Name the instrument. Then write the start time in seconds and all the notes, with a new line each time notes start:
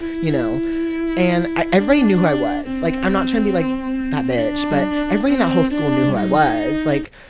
viola
0.00 E4
1.77 D4
2.64 C4
4.37 D4
5.28 C4
5.70 D4
6.16 D#4